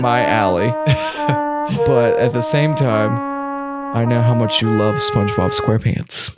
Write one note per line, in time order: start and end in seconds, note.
0.00 0.56 D4
0.56 1.13 D#4
1.14 1.72 D4
1.75 2.32 A#3
2.32 2.86 D#4
2.86 4.01 C#4
4.05 4.62 D#4
4.63 5.75 G#4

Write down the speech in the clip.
my alley, but at the same time, I know how much you love SpongeBob SquarePants.